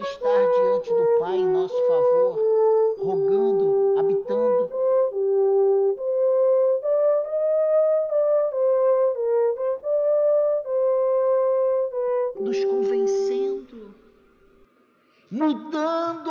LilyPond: \new Staff \with { instrumentName = "horn" } { \time 4/4 \tempo 4 = 141 cis''8 b'4. ais'4 fis'4 | b'4. a'4. g'4~ | g'2 b'4 c''4 | g'2 c''2 |
d''4 dis''2 d''4 | c''4. ais'4 c''8 d''4~ | d''4 c''2. | b'4 g'2. | }